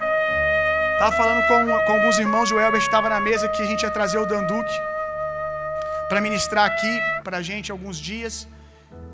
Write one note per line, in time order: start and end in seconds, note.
0.00 1.09 D#5
1.09 1.65 E5
1.66 2.22 D#5
2.24 3.33 C#5
3.33 6.64 D#5
6.64 7.19 E5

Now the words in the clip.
Estava falando com, com alguns irmãos, o Elbert estava na mesa que a gente ia trazer o Danduque para ministrar aqui para a gente alguns dias.